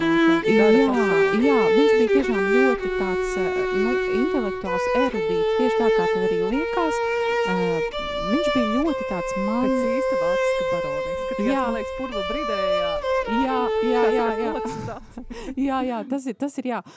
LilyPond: \new Staff \with { instrumentName = "violin" } { \time 4/4 \tempo 4 = 129 e'4 a'4 g'4 a'4~ | a'8 g'16 fis'16 g'4 fis'2~ | fis'2 b'4 a'4~ | a'2 ais'2~ |
ais'4 d''2 c''4~ | c''1~ | c''2 d''2 | c''8 ais'8 a'2. | }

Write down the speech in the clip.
tādu garu jā, pasauli. Jā, viņš bija tiešām ļoti tāds, nu, intelektuāls, erudīts, tieši tā kā tev arī liekas. Uh, viņš bija ļoti tāds man... Pēc īsta vāciska baronijas, kad jā, man liekas, purva bridējā Jā, jā, jā, jā. jā, jā tas, ir, tas ir jā,